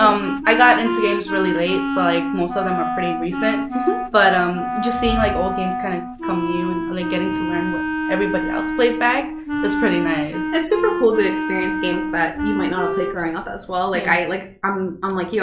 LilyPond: \new Staff \with { instrumentName = "clarinet" } { \time 4/4 \tempo 4 = 146 c'8 cis'8 dis'4 f'4 dis'4 | cis'2 b2 | cis'4 b4 ais4 b4~ | b2. e'4~ |
e'4 dis'2.~ | dis'2. d'4~ | d'4 dis'4 f'4 dis'4~ | dis'2 d'4 g'4 | }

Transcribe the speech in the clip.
um i got into games really late so like most of them are pretty recent Mhm. but um just seeing like old games kind of come new and like getting to learn what everybody else played back is pretty nice It's super cool to experience games that you might not have played growing up as well. Like Yeah. I like I'm I'm like you.